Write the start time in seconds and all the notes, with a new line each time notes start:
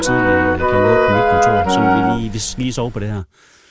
0.00 B2 D#4 F#4 B4
0.57 B3 F#4 B4 D#5
0.81 A#3
1.09 G#3 G#4 F5
1.64 F#3 C#4 A#4 F#5